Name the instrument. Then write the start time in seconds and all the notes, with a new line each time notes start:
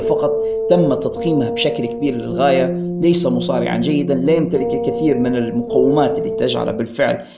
tuba
0.00 A3
1.14 A#3
2.27 F3
4.54 A#3
5.67 A3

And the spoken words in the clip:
فقط. تم تضخيمها بشكل كبير للغاية ليس مصارعا جيدا لا يمتلك الكثير من المقومات اللي تجعله بالفعل